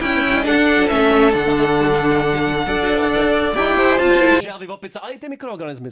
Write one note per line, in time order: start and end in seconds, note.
0.00 0.45 C#4
0.00 0.44 E4
0.00 0.43 E4
0.00 0.45 G5
0.43 0.87 D4
0.43 0.89 D4
0.43 2.65 A4
0.43 0.88 F#5
0.88 1.34 A3
0.88 1.32 C#4
0.88 1.32 E5
1.32 2.66 D3
1.32 2.64 D4
1.32 3.55 F#5
2.66 3.54 D4
2.66 3.54 A4
2.66 3.76 D5
3.54 3.99 E4
3.54 3.98 G4
3.54 3.98 G5
3.76 4.40 C5
3.98 4.19 F4
3.98 4.40 F4
3.98 4.40 A5
4.19 4.40 E4